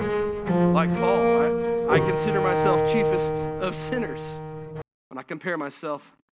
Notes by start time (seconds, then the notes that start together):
0.00 G#3
0.48 F3
0.95 A#3
1.94 D#3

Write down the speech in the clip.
Like Paul, I, I consider myself chiefest of sinners when I compare myself